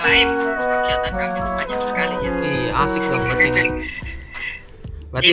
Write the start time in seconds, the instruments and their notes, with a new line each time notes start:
0.00 bassoon A#3, clarinet C#4, oboe F#4, flute F#5
0.43 flute E5
0.54 bassoon B3, clarinet B3, flute D#5
1.09 bassoon F#3, clarinet A#3, flute C#5
1.39 oboe E4
1.65 bassoon G#3, clarinet B3, oboe D#4, flute B4
1.94 bassoon F#3
2.20 bassoon F3, clarinet C#4, oboe G#4
2.48 clarinet D#4
2.75 bassoon F#3, clarinet E4, oboe F#4, flute A#4
3.28 bassoon B2, clarinet D#4, flute B4